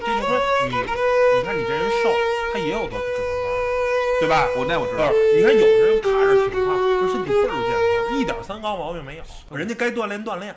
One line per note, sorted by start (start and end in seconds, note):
0.00 0.21 A#4
0.21 0.69 C#5
0.71 0.84 B4
0.86 0.95 A#4
0.95 1.43 B4
1.43 2.88 A#4
2.91 5.07 B4
5.07 6.03 A4
6.03 6.51 G4
6.53 7.25 F#4
7.27 7.48 G#4
7.48 8.45 A#4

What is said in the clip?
这就是说你你看你这人瘦，他也有得脂肪肝的，对吧？我那我知呃道，，你看有的人看着挺胖，这身体倍儿健康，一点三高毛病没有，人家该锻炼锻炼。